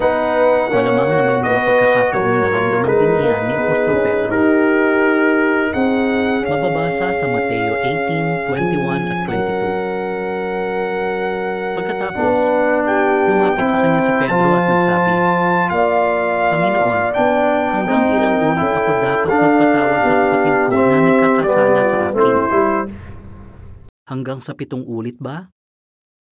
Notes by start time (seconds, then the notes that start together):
0.00 B3 D#4 B4 F#5
0.69 A#3 C#4 C#5
1.09 F#4
1.43 B3 B4 D#5
2.12 F#3 A#4 C#5
2.52 F4
2.85 G#3 D#4 B4
3.22 A#3
3.56 B3 G#4
3.93 C#4
4.27 D#4 G4 A#4
5.72 C4 G#4 F#5
6.40 C#4 F5
8.56 F3 G#5
9.27 F#3 A#4 F#5
12.14 B3 D4 B4
12.85 G4 G5
13.58 C4 E4 C5
14.27 F3 F4 A5
15.69 A#3 D5 F5
17.13 B3 D4 G5
17.86 C4 D#4 C5
18.19 A#4
18.56 C#4 E4 A4
19.28 D4 F5
19.98 B3 G4
20.70 C4 E5
21.42 G3 B3 D5
21.80 F4
22.13 A3 C4 E4 C5
22.50 G3 E4